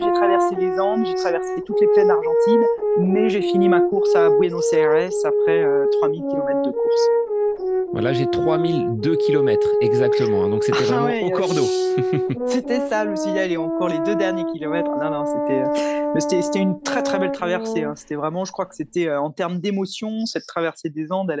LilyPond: \new Staff \with { instrumentName = "horn" } { \time 4/4 \tempo 4 = 107 f'4 fis'2 gis'4 | ais'4 gis'8 fis'8 f'4 gis'4 | ais'4 gis'2 cis'4 | ais'4 gis'8 fis'8 f'2 |
gis'1 | fis'2 b8 cis'8 dis'4 | e'2 d'2~ | d'2 cis'4 a4 | }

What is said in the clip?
J'ai traversé les Andes, j'ai traversé toutes les plaines argentines, mais j'ai fini ma course à Buenos Aires après 3000 km de course. Voilà, j'ai 3002 km exactement. Hein. Donc c'était ah vraiment au cordeau. c'était ça, je me suis dit, allez, encore les deux derniers kilomètres. Non, non, c'était, euh, c'était une très très belle traversée. Hein. C'était vraiment, je crois que c'était euh, en termes d'émotion, cette traversée des Andes, elle